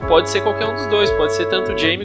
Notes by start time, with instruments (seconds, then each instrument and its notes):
0.00 tuba C#4, trombone E4, horn G#4, trumpet C#5
0.97 tuba A3, horn C#5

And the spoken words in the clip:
pode ser qualquer um dos dois. Pode ser tanto o Jaime